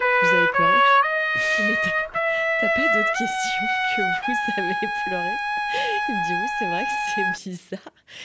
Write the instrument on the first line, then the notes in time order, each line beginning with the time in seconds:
trumpet
0.00 B4
0.53 C#5
1.02 D#5
2.13 E5
3.14 F#5
4.22 G#5